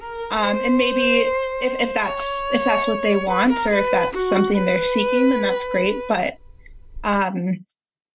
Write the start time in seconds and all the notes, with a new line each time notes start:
0.00 A#4
0.40 C5
2.03 C#5
3.28 B4
3.49 A#4
3.71 B4
4.14 F#4
4.53 B4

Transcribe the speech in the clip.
Um, and maybe if if that's if that's what they want or if that's something they're seeking, then that's great. But um,